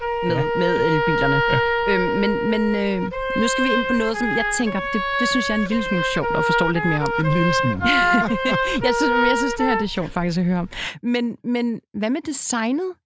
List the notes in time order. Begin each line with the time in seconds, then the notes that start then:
0.00 A#4
3.11 C5
4.12 G#4
4.66 C#5
5.70 C5
6.21 A#4
6.74 G#4
6.99 A#4
7.23 C5
7.80 F4
8.27 C5
8.81 A#4
9.58 A4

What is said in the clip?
med, ja. med elbilerne. Ja. Øhm, men men øh, nu skal vi ind på noget, som jeg tænker, det, det synes jeg er en lille smule sjovt at forstå lidt mere om. En lille smule. jeg, synes, jeg synes, det her det er sjovt faktisk at høre om. Men, men hvad med designet?